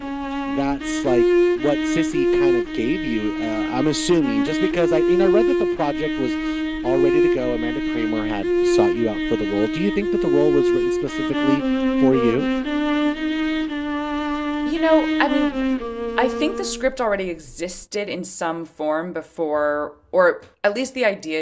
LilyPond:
\new Staff \with { instrumentName = "viola" } { \time 4/4 \tempo 4 = 114 cis'4. dis'8 f'4 dis'4 | f'4 dis'2. | cis'8 dis'8 f'2 dis'4~ | dis'4 f'4 dis'2 |
f'4 dis'2 f'4~ | f'4 dis'8 d'8 c'4 ais8 c'8 | d'4 dis'4 d'2 | dis'4 d'8 c'8 ais2 | }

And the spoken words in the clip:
that's like what Sissy kind of gave you. Uh, I'm assuming just because I, you know, I read that the project was all ready to go. Amanda Kramer had sought you out for the role. Do you think that the role was written specifically for you? You know, I mean, I think the script already existed in some form before, or at least the idea